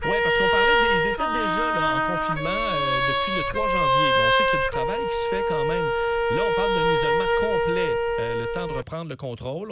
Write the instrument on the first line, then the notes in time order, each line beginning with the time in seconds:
oboe
0.02 A#4
1.18 D#4
2.35 C#5
3.53 C5
4.72 A#4